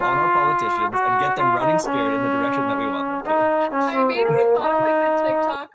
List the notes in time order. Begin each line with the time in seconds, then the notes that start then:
0.00 F4
0.93 F#4
1.38 F4
1.60 D#4
1.86 C#4
3.25 D#4
3.71 C#4
3.92 C4
4.14 A#3
4.63 D#4